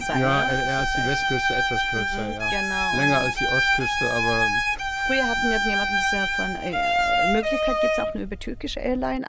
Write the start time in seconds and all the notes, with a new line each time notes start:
0.00 G5
2.39 G#5
3.36 G5
3.80 G#5
4.78 G5
6.72 F5
7.42 D#5